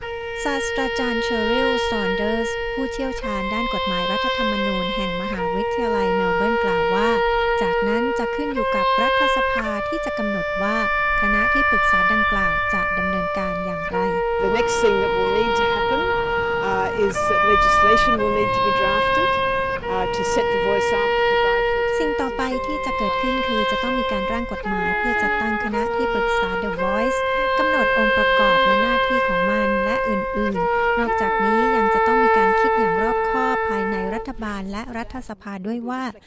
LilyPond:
\new Staff \with { instrumentName = "oboe" } { \time 4/4 \tempo 4 = 56 ais'2. c''4~ | c''4 ais'2. | c''4 d''2.~ | d''4 ais'2. |
d''4 c''4. ais'4.~ | ais'4 c''2 gis'4 | ais'4 c''2.~ | c''8 ais'8 a'2. | }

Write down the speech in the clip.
ศาสตราจารย์เชอริลซอนเดอร์ส ผู้เชี่ยวชาญด้านกฎหมายรัฐธรรมนูญแห่งมหาวิทยาลัยเมลเบิร์นกล่าวว่าจากนั้นจะขึ้นอยู่กับรัฐสภาที่จะกำหนดว่าคณะที่ปรึกษาดังกล่าวจะดำเนินการอย่างไร The next thing that will need to happen uh, is that legislation will need to be drafted สิ่งต่อไปที่จะเกิดขึ้นคือจะต้องมีการร่างกฎหมายเพื่อจัดตั้งคณะที่ปรึกษา The Voice กำหนดองค์ประกอบและหน้าที่ของมันและอื่น ๆ นอกจากนี้ยังจะต้องมีการคิดอย่างรอบคอบภายในรัฐบาลและรัฐสภาด้วยว่า